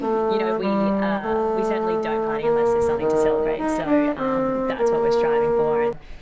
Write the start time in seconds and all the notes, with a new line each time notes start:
0.00 A3
0.61 G3
1.22 A3
2.41 A#3
2.98 D#3
3.58 D#4
3.85 D4
4.17 C4
4.77 A#3